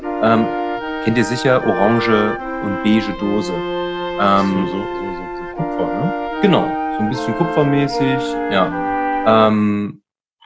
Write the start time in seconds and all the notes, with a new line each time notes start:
0.00 D4 F4 A#4 F5
0.80 D#4 G5
1.60 A#3 F4 D5
2.37 C4 E4 C5
3.16 F3 F4 A5
4.75 F4
5.55 D4 A#4 F5
6.30 D#4 G5
7.10 A3 C5 F5
7.89 A#3 D4 A#4
8.31 G#4
8.69 B3 G4 G5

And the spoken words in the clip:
Ähm, kennt ihr sicher, orange und beige Dose. Ähm, so, so, so, so wie so Kupfer, ne? Genau, so ein bisschen kupfermäßig, ja. Mhm.